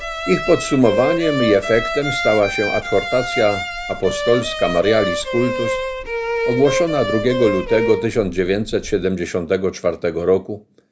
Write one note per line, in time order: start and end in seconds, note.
0.00 0.81 E5
0.83 1.19 C5
1.19 1.59 D5
1.62 2.01 E5
2.01 2.41 F5
2.41 2.82 G5
2.82 4.02 F5
4.03 4.42 D5
4.42 4.82 D#5
4.83 5.23 D5
5.23 6.04 C5
6.05 6.64 A#4
6.64 6.84 C5
6.87 7.27 D5
7.28 7.66 C5
7.66 8.06 A#4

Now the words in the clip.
Ich podsumowaniem i efektem stała się adhortacja apostolska Marialis Cultus, ogłoszona 2 lutego 1974 roku,